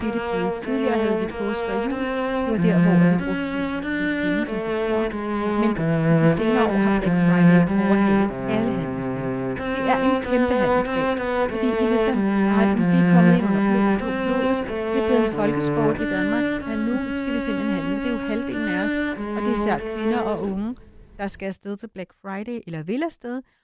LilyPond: \new Staff \with { instrumentName = "cello" } { \time 4/4 \tempo 4 = 94 ais4 a4 ais4 c'4 | f4 cis'4 d'4 a4 | gis4 e4 a8 g8 f4 | g4 c2 c'4 |
b4 c'8 b8 a4 g4 | f4 g4 c'4 a4 | d4 d'4 cis'2~ | cis'4 d'4 gis4 a4 | }